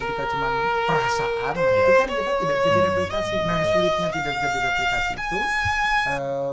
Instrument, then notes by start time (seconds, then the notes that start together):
violin
0.00 A#4
1.55 C5
2.08 C#5
3.09 D#5
4.12 F5
5.17 G#5